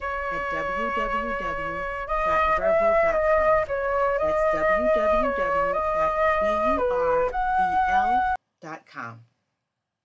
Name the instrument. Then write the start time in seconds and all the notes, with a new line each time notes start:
flute
0.00 C#5
2.07 D#5
2.60 E5
3.12 D#5
3.67 C#5
4.18 D#5
5.22 C#5
5.73 D#5
6.77 B4
7.31 F#5